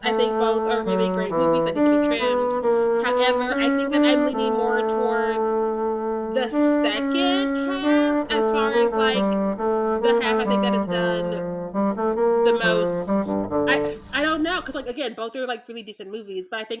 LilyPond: \new Staff \with { instrumentName = "bassoon" } { \time 4/4 \tempo 4 = 138 a2 fis4 e4 | d'4 b4 ais4 b4 | cis'4 d'4 a2~ | a2. d'4 |
cis'2 d'4 a4 | ais8 a8 g4 a4 ais8 a8 | g4 f2 g8 a8 | ais4 f4 g8 g,8 d4 | }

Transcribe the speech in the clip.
I think both are really great movies that need to be trimmed. However, I think that I'm leaning more towards the second half as far as like the half I think that is done the most I I don't know because like again both are like really decent movies but I think